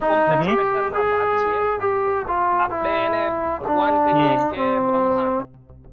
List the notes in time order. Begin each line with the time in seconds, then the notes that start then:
0.00 D#4
0.46 G4
0.94 G#4
1.80 G4
2.27 F4
2.70 E4
3.67 D4
4.55 C4